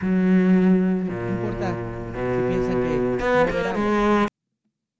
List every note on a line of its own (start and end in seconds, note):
0.01 1.08 F#3
1.09 2.14 A#2
2.14 3.19 B2
3.19 3.46 B3
3.50 3.75 A#3
3.75 4.28 G#3